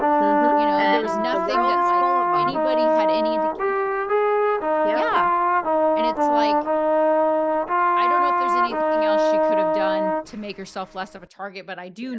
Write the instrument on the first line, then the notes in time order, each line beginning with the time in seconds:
trombone
0.00 D4
1.02 E4
1.52 F4
2.53 D#4
3.59 G4
4.09 G#4
4.61 D#4
5.13 F4
5.64 D#4
6.15 D4
6.64 D#4
7.67 F4
8.71 D#4